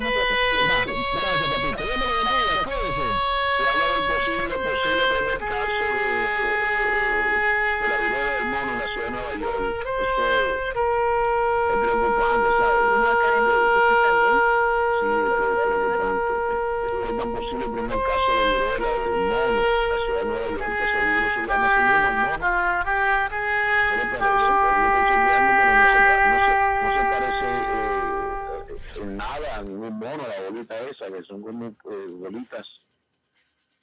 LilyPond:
\new Staff \with { instrumentName = "oboe" } { \time 4/4 \tempo 4 = 67 b'4 cis''4 dis''4 cis''4~ | cis''4 c''4 gis'2~ | gis'2~ gis'8 ais'8 c''4 | ais'1~ |
ais'1 | c''4 ais'2 gis'4 | g'4 f'8 g'8 gis'4 g'4~ | g'1 | }